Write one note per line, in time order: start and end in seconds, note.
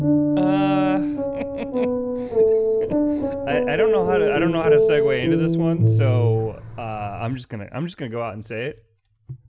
0.00 1.15 D4
1.16 1.72 C#4
1.72 2.30 B3
2.30 2.88 A3
2.90 3.19 D4
3.20 3.49 C#4
3.50 3.76 B3
3.76 4.05 A3
4.05 4.34 G#3
4.35 4.62 E3
4.62 5.20 A3
5.23 5.78 E3
5.78 6.36 A2